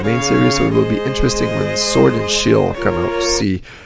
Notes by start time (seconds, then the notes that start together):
0.00 C#3 G#4 C#5 F5
0.70 G#3 C5 D#5
2.73 A#3 F4 A#4 C#5